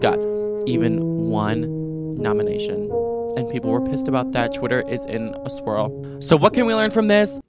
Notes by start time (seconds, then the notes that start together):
0.00 G#3
0.70 E3
1.47 D#3
2.17 G#3
2.89 A#3
3.62 C4
4.36 C#4
5.77 C#3
6.52 C#4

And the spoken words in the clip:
got even one nomination. And people were pissed about that. Twitter is in a swirl. So, what can we learn from this?